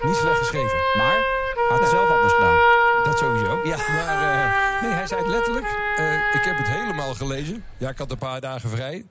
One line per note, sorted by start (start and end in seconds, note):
0.00 0.52 A#4
0.54 1.56 C5
1.56 3.77 A#4
3.77 4.03 G#4
4.06 5.09 G4
5.09 5.61 A#4
5.61 7.18 G#4